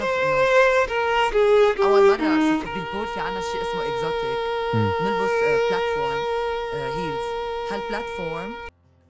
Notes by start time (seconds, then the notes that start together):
0.00 C5
0.88 A#4
1.32 G#4
1.76 G4
2.19 D#4
2.65 A#4